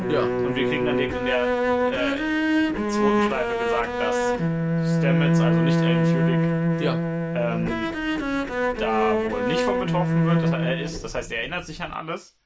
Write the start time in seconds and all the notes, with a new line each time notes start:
0.00 B2
1.12 B3
1.95 C#4
2.17 D#4
2.77 G#3
3.30 A#3
3.84 B3
4.39 E3
7.69 E4
7.93 D#4
8.19 C#4
8.48 B3
8.75 A3
9.30 B3
9.84 E3